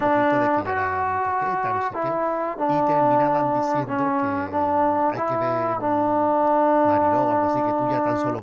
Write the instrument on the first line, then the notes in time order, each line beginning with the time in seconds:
trombone
0.00 D4
0.66 F#4
1.93 E4
2.58 D4
3.87 C#4
4.50 D4
5.16 E4
5.80 D4